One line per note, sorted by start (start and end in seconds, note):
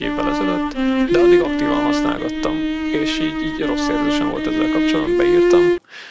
0.01 0.73 D4
0.74 1.08 C4
1.08 1.44 F4
1.44 2.16 D4
2.17 3.61 D#4
3.61 4.33 D4
4.37 5.05 D#4
5.05 5.77 F4